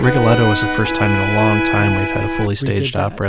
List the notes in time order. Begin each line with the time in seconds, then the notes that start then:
0.00 B3 D#4 B4 F#5
0.83 E4 G#5